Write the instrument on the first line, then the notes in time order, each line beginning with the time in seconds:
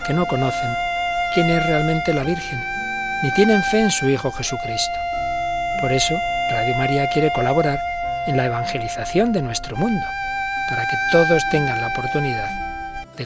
violin
0.00 F5
2.23 G5
4.46 F5
9.73 G5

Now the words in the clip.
que no conocen quién es realmente la Virgen, ni tienen fe en su Hijo Jesucristo. Por eso, Radio María quiere colaborar en la evangelización de nuestro mundo, para que todos tengan la oportunidad de